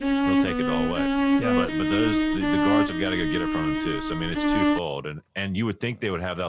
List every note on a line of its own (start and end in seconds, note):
0.00 0.46 C#4
0.46 0.94 B3
0.95 1.41 C#4
1.41 1.65 B3
1.68 2.40 D#4
2.40 2.88 D4
2.88 4.32 D#4
4.34 4.79 D4